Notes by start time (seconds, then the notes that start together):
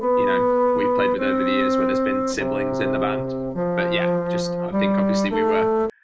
0.00 B3
1.17 C4
2.37 C3
3.54 F3
4.71 G3
5.29 A3